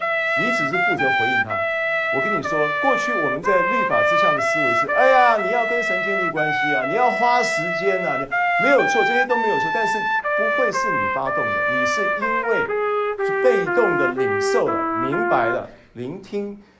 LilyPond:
\new Staff \with { instrumentName = "trumpet" } { \time 4/4 \tempo 4 = 123 e''4. f''8 g''4 e''4~ | e''4 d''2 c''4 | d''4 e''4 d''4 e''4~ | e''4 fis''4 e''2~ |
e''4 f''4 g''4 a''4~ | a''4 d''4 c''4 d''4~ | d''4 c''8 ais'8 gis'4 g'4 | f'4 g'4 e'4 f'4 | }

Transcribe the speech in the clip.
你只是负责回应他。我跟你说，过去我们在律法之下的思维是：哎呀，你要跟神建立关系啊，你要花时间呐，你没有错，这些都没有错。但是不会是你发动的，你是因为被动的领受了、明白了、聆听